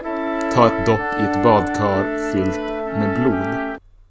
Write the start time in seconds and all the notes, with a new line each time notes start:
0.00 C#4 E4 A4 E5
0.96 D4 F#5
1.87 A3 E5
2.35 B4
2.83 C#4 A4
3.30 G4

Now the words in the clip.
ta ett dopp i ett badkar fyllt med blod.